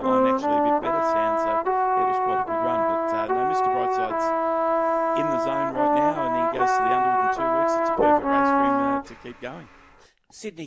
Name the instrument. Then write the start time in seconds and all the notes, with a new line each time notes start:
trombone
0.00 C4
0.40 D4
0.83 E4
1.65 F#4
2.47 E4
3.28 F#4
4.09 E4
5.74 D4
6.14 E4
6.59 F#4
7.37 E4
8.00 D4
8.22 C#4